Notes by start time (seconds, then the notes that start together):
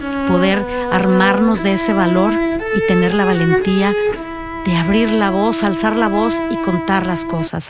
0.00 C#4
0.51 B3
1.57 E4
2.59 A4
3.08 G#4
3.34 F#4
3.61 G#4
4.14 E4